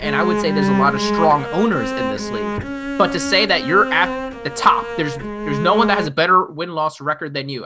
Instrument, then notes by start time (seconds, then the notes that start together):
cello
0.02 G#3
0.45 G3
0.87 G#3
1.32 A#3
1.72 C4
2.17 G#3
2.62 C#4
3.49 C4
4.32 A#3
5.21 G#3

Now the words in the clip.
And I would say there's a lot of strong owners in this league. But to say that you're at the top. There's there's no one that has a better win loss record than you.